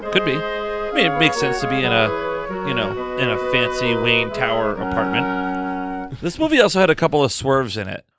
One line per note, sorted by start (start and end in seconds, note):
0.00 0.90 G#3
0.00 1.37 G#4
0.00 0.92 C5
0.00 0.91 D#5
0.91 1.12 C#4
0.91 1.82 C#5
0.91 1.36 F5
1.12 1.33 B3
1.33 1.56 A#3
1.33 1.58 F#4
1.33 1.59 F#5
1.58 1.81 G#3
1.58 2.48 G#4
1.58 1.81 F5
1.81 2.03 F#3
1.81 2.48 B4
1.81 2.02 F#5
2.02 2.48 E3
2.02 2.92 C#5
2.48 2.93 F#3
2.48 4.29 F#4
2.48 2.94 A#4
2.93 3.38 B2
2.93 4.74 B4
2.93 4.28 D#5
3.39 3.82 B3
3.82 4.27 A#3
4.28 4.74 G#3
4.28 4.75 G#4
4.28 4.73 E5
4.74 6.11 F#3
4.74 6.11 C#4
4.74 6.10 A#4
4.74 6.13 F#5